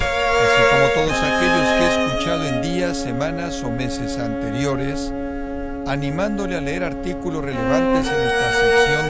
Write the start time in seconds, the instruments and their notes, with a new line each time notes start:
0.00 cello A#3, viola A#4, violin C#5 F5
1.06 cello C4, viola G#4, violin D#5 G#5
2.15 cello C#4, violin F5
2.65 violin C#5
7.52 cello C4
8.02 cello A#3, viola A#4, violin F#5